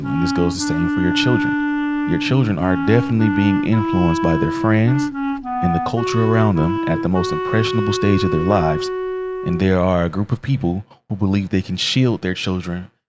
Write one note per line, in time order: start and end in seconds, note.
0.00 0.56 C#4
0.56 2.54 D4
2.57 3.14 C#4
3.15 3.68 D4
3.68 4.82 E4
4.82 5.10 D4
5.10 5.38 C#4
5.41 5.93 B3
5.93 6.50 F#4
6.51 7.08 E4
7.11 9.66 F#4